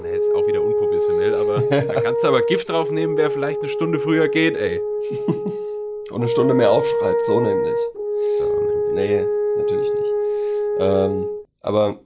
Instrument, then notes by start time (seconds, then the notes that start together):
horn
0.00 G#4
1.77 A#4
2.66 G#4
6.17 A#4
7.95 G#4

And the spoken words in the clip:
Ne, ist auch wieder unprofessionell, aber dann kannst du aber Gift drauf nehmen, wer vielleicht eine Stunde früher geht, ey. Und eine Stunde mehr aufschreibt, so nämlich. So, nämlich. Nee, natürlich nicht. Ähm, aber.